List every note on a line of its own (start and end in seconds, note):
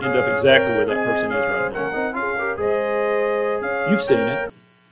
0.00 0.43 C#4
0.00 0.45 G#4
0.00 0.88 C#5
0.00 0.43 F5
0.45 0.67 C4
0.45 0.87 A#4
0.45 0.87 G5
0.68 0.89 A#3
0.87 1.30 C4
0.87 1.72 G#4
0.87 1.31 D#5
0.87 1.29 G#5
1.29 1.72 C#4
1.29 1.52 C#5
1.29 1.72 F5
1.55 1.71 C5
1.71 1.94 A#3
1.71 1.92 C#4
1.71 2.14 A#4
1.71 2.15 F#5
1.92 2.14 C4
1.92 2.13 D#4
2.13 2.56 C#4
2.13 2.34 F4
2.13 2.37 G#4
2.13 2.57 F5
2.37 2.56 G4
2.37 2.58 A#4
2.56 3.61 G#3
2.56 4.05 G#4
2.56 3.63 C5
2.56 3.61 D#5
3.61 4.03 C#4
3.61 4.48 C#5
3.61 4.04 F5
4.06 4.27 C4
4.06 4.50 A#4
4.06 4.48 G5
4.27 4.49 A#3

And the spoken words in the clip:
end up exactly where that person is right now. You've seen it.